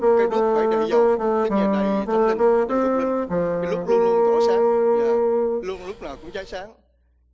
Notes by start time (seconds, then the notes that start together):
0.00 A#3
0.28 A3
0.89 A#3
1.17 A3
1.49 G3
2.05 A3
2.37 A#3
2.67 C4
3.29 F3
3.86 A#3